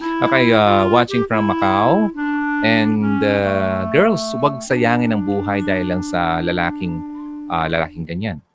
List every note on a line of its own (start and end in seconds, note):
0.00 0.63 E4
0.64 1.06 F4
1.07 1.28 G4
1.29 2.13 E4
2.13 2.98 D4
2.98 3.40 C#4
3.42 4.67 A3
4.67 8.05 D4